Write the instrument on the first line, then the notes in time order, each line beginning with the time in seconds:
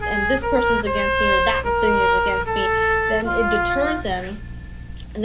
oboe
0.00 G#4
0.42 A#4
0.86 C5
1.64 A#4
2.45 A4
3.24 F4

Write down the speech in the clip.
and this person's against me or that thing is against me, then it deters them and